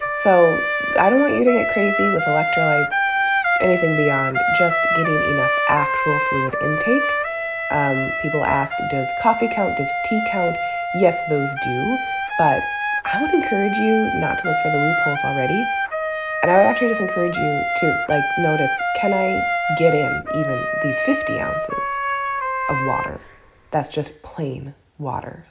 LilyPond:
\new Staff \with { instrumentName = "trumpet" } { \time 4/4 \tempo 4 = 83 d''2 e''4 f''4 | g''8. f''16 e''4 f''8 e''8 d''4 | c''4 d''4 e''2 | f''1 |
g''4 gis''4 g''2 | f''4 g''4 dis''2 | f''4 g''4 f''2 | dis''2 cis''4 c''4 | }